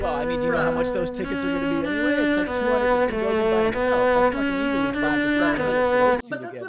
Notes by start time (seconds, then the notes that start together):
0.01 B3
1.24 C#4
1.84 D4
2.46 B3
3.11 A3
3.73 B3
4.32 C#4
4.93 D4
5.57 B3